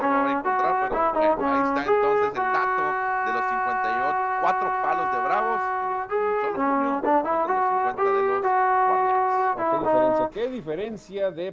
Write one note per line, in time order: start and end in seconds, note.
0.00 0.44 C#4
0.44 0.91 F#4
0.93 1.14 E4
1.14 1.37 D#4
1.40 1.85 C#4
1.85 2.32 G#4
2.36 6.09 F#4
6.09 6.56 G#4
6.56 7.03 C#4
7.04 7.24 D4
7.24 7.47 E4
7.47 7.94 F#4
7.97 8.43 G4
8.43 9.57 F#4
9.57 9.81 E4
9.84 10.31 D#4